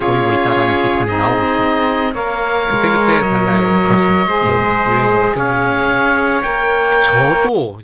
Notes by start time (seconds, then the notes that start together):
0.00 C#4 F4 G#4 C#5
1.06 C4 D#4 D#5
2.13 A#3 A#4 C#5 F5
2.69 G#3
3.21 F#3 D#5
4.26 G#3 G#4 C5
5.34 C#4 C#5 F5
6.42 A#3 A#4 G5